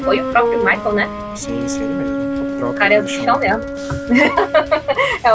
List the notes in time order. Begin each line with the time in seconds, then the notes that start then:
0.00 C4
0.36 A#3
0.70 G#3
1.40 C#4